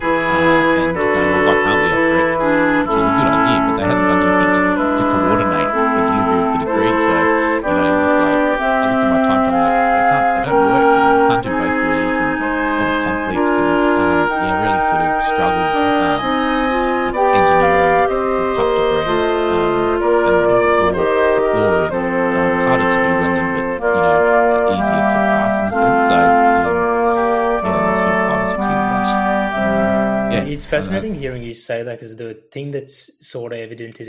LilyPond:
<<
  \new Staff \with { instrumentName = "flute" } { \time 4/4 \tempo 4 = 63 b'2. a'4 | d''4 b'4 a'4 c''4 | d''4 e''4 f''4 g''4 | gis''2. g''4~ |
g''4 gis''4 g''8 f''8 dis''4~ | dis''4 d''4 dis''4 c''4~ | c''4 d''4 e''4 f''4 | d''2. e''4 | }
  \new Staff \with { instrumentName = "oboe" } { \time 4/4 gis'4 a'4. gis'8 e'4 | a'4 e'2 a'4 | g'2 gis'4 ais'4 | gis'4 c''4 ais'2 |
dis''2 d''4 c''4~ | c''4 ais'8 d''8 c''8 ais'8 a'4~ | a'4 f'4 g'4 f'4~ | f'8 g'8 a'4 g'2 | }
  \new Staff \with { instrumentName = "clarinet" } { \time 4/4 e'4 fis'4 e'8 d'8 cis'4 | d'2 c'4 e'4 | d'4 c'2 cis'4 | dis'2 f'4 dis'4 |
ais'4 dis'8 f'8 g'2 | f'2 g'4 c'4~ | c'4 ais2 c'4 | ais4 a4 b4 g4 | }
  \new Staff \with { instrumentName = "bassoon" } { \time 4/4 e4 d4 e4 a,4 | fis4 gis4 a2 | b4 c'2 ais4 | c'4 gis4 d'4 dis'4~ |
dis'8 d'8 c'4 b4 c'8 ais8 | a4 ais4 dis4 f4~ | f4 ais4 g4 a4 | ais4 fis4 g4 c4 | }
>>